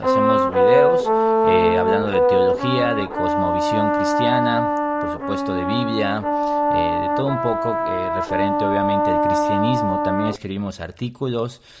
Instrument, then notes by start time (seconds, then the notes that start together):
trombone
0.02 C4
0.52 B3
1.03 A3
2.07 B3
2.57 C#4
3.14 D4
5.19 C#4
6.22 D4
7.27 E4
8.28 D4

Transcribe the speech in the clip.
Hacemos videos eh, hablando de teología, de cosmovisión cristiana, por supuesto de Biblia, eh, de todo un poco eh, referente obviamente al cristianismo. También escribimos artículos,